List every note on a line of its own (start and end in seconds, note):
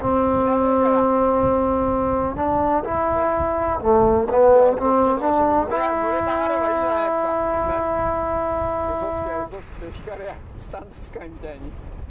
0.00 2.35 C4
2.35 2.83 D4
2.84 3.79 E4
3.80 4.27 A3
4.29 4.77 B3
4.77 5.19 C4
5.19 5.67 D4
5.69 9.50 E4